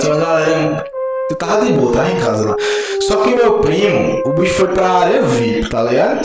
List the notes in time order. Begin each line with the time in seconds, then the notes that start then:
0.00 C#5
0.92 C5
1.42 G#4
1.88 A#4
2.38 G#4
2.85 G4
3.31 G#4
3.78 C5
4.73 A#4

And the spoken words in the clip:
Tinha uma galera. Eu tava de boa, tava em casa lá. Só que meu primo, o bicho foi pra área VIP, tá ligado?